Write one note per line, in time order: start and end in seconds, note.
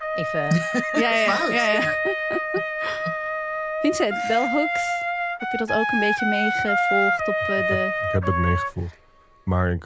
0.00 4.10 D#5
4.10 5.38 F5
5.39 5.65 F#5
5.67 6.18 G#5
6.18 6.67 F#5
6.67 7.18 F5
7.18 8.21 D#5
8.22 8.73 C#5